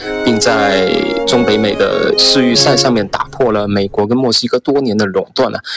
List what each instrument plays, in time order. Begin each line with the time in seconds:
0.00 double bass C4, horn D#4 G#4, violin F#5
0.42 double bass C#4, horn C#4, violin F5
0.83 double bass A#3, horn A#4
1.26 double bass F#3, violin F#5
1.69 double bass G#3, horn G#4, violin D#5
1.90 horn C4, violin C#5
2.03 horn A#3
2.13 horn C4, violin D#5
2.53 double bass C#3, horn F4, violin C#5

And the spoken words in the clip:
并在中北美的世预赛上面打破了美国跟墨西哥多年的垄断啊，